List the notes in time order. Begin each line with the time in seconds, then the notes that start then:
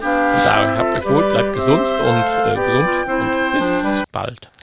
0.00 B3 D4 G4 F5
0.51 C4 E4 E5
0.76 F4 A4
1.00 G3 G4 B4 D5
1.54 C4 C5 E5
2.01 A3 A4 F5
2.54 B3 G4 D5 G5
2.83 F4
3.06 C4 E4 C5
3.55 F3 D4
3.82 G3 B4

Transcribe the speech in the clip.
von daher habt euch wohl, bleibt gesund und äh, gesund und bis bald.